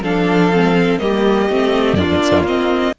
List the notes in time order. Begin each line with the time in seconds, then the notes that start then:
0.00 F3 D4 A4 F5
0.52 C4
0.98 G3 A#3 G4 D#5
1.50 A3 C4
1.95 A#3 D4 F4 D5
2.46 C4 D#5